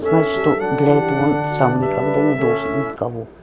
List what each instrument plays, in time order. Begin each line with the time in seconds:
0.00 tuba A3, trombone C#4, horn A4, trumpet E5
0.34 tuba G3
0.58 tuba F#3, trombone D4, trumpet F#5
0.87 tuba E3, horn G4
1.15 tuba D3, horn A4
1.49 horn F#4
1.78 tuba G3, horn B4, trumpet E5
2.36 tuba A3, trombone C#4, horn A4
2.68 horn E4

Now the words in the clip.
знать, что для этого он сам никогда не должен никого